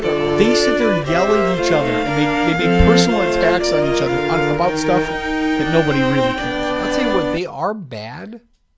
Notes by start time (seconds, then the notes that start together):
0.00 D3 F4 A4 D5
0.50 D4
0.78 B4
1.04 C4 G4 C5 E5
1.31 A#3
1.56 A3 F4 F5
1.80 D#4
2.04 A#3 D4 A#4
2.58 F3 C4 A4
3.06 A3 F4 C5
3.58 A#3 A#4 D5
3.83 D#5
4.06 D3 F5
4.60 D#3 D#4 G5
5.10 D#4
5.62 D4
5.87 C4 C5
6.36 B3 D4 D5